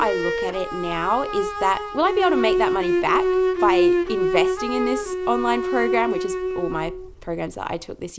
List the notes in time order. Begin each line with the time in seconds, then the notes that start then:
0.00 A#4
0.53 G#4
2.04 F#4
2.79 F4
3.05 F#4
3.55 F4
4.06 F#4
4.57 G#4
5.05 F#4